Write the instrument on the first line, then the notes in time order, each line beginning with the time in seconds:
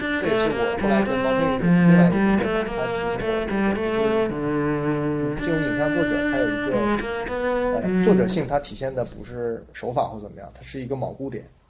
cello
0.00 D4
0.23 A3
0.50 A#3
0.80 G3
1.06 C4
1.62 F3
2.11 G3
2.43 A3
2.65 A#3
3.20 A3
3.50 G3
3.75 A3
4.29 D3
5.38 D4
6.72 G#3
7.00 A#3
7.28 B3
7.83 F#3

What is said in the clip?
这也是我后来跟毛晨宇有另外一个工作坊，他提醒我的一个点，就是影这种影像作者他有一个呃作者性，它体现的不是手法或怎么样，它是一个锚固点。